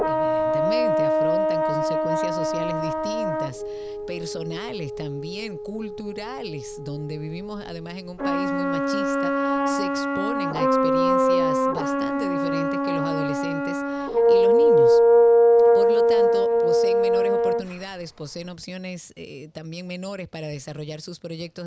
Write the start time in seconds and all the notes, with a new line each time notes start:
0.00 D#4
3.50 G#4
8.19 C#4
10.58 C4
11.78 C#4
14.11 A#3